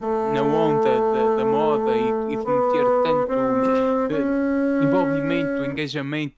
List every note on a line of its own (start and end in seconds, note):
0.00 2.44 A3
2.44 3.27 B3
3.27 4.09 C4
4.09 5.74 C#4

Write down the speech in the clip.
na onda da, da moda e, e, de não ter tanto uh, envolvimento, engajamento,